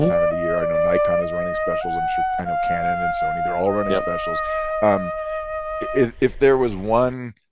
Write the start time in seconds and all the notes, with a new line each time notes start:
0.00 D5
0.30 D#5
0.60 D5
1.20 D#5
1.80 F#5
2.44 F5
3.64 D#5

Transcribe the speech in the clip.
this time of the year. I know Nikon is running specials. I'm sure I know Canon and Sony. They're all running yep. specials. Um, if, if there was one